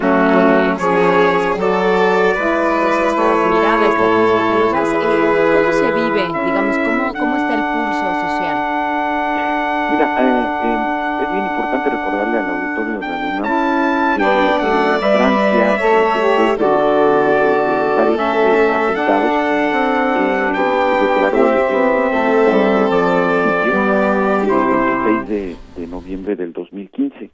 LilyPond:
<<
  \new Staff \with { instrumentName = "trumpet" } { \time 4/4 \tempo 4 = 76 fis'4 cis''4 d''2 | cis''2 b'2 | e''4 fis''2.~ | fis''1~ |
fis''8 g''8 a''4 g''8 fis''8 e''4~ | e''4 d''2 e''4 | fis''2 g''4 e''4~ | e''4 d''2 c''4 | }
  \new Staff \with { instrumentName = "violin" } { \time 4/4 cis'4 gis'4 a'4 b'4~ | b'8 a'16 gis'16 a'4 gis'2 | a'1~ | a'1~ |
a'2 d''2 | cis''4 a'2.~ | a'2 g'2 | a'2 g'2 | }
  \new Staff \with { instrumentName = "saxophone" } { \time 4/4 a4 cis'4 fis'4 e'4~ | e'1~ | e'4 d'2.~ | d'1~ |
d'4 e'4 d'4 b'4 | a'8 g'8 fis'2 cis'4 | d'2. c'4~ | c'2 b4 e'4 | }
  \new Staff \with { instrumentName = "bassoon" } { \time 4/4 fis4 f4 fis4 gis4 | a4 a,4 e2 | cis'4 d'2.~ | d'1~ |
d'4 cis'4 b8 a8 g4 | a4 d2 a4 | d'4 c'4 b4 c'8 b8 | a8 g8 f4 g4 c4 | }
>>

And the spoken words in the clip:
esta, esta pues esta mirada, este atisbo que nos das. Eh, ¿Cómo se vive, digamos, cómo, cómo está el pulso social? Mira, eh, eh, es bien importante recordarle al auditorio de Radio UNAM que Francia, después de los de, varios atentados, se declaró el, el, estado de, sitio el 26 de, de, noviembre del 2015.